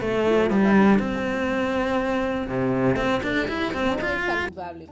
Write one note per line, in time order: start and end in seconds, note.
0.00 0.50 A3
0.50 0.98 G3
0.98 2.47 C4
2.47 2.95 C3
2.95 3.20 C4
3.23 3.48 D4
3.48 3.73 E4
3.73 3.98 C4
4.01 4.49 F4